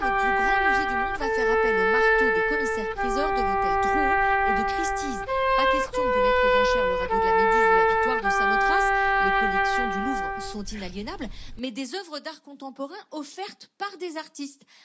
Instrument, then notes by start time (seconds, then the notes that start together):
oboe
0.00 G4
1.20 A4
2.95 G4
5.27 C5
5.93 B4
7.09 A4
8.22 G4